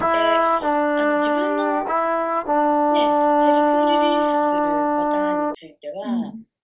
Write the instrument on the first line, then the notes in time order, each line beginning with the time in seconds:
trombone
0.00 E4
0.61 D4
1.87 E4
2.46 D4